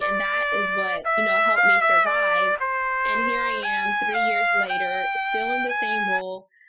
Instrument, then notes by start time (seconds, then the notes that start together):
trumpet
0.00 D5
1.04 E5
1.56 F5
1.81 E5
2.05 D5
2.60 C5
3.62 G#5
4.14 F5
4.68 G5
5.68 G#5